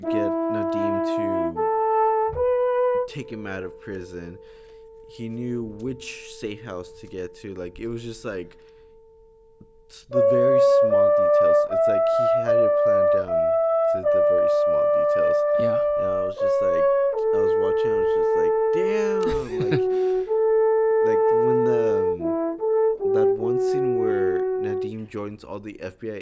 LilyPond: \new Staff \with { instrumentName = "horn" } { \time 4/4 \tempo 4 = 77 e'2 a'4 b'4 | a'1~ | a'1~ | a'4 cis''4 d''4 e''4 |
d''4 e''4 d''2~ | d''4 cis''4 a'2~ | a'4 fis'4 a'2~ | a'8 e'8 a'8 g'8 fis'2 | }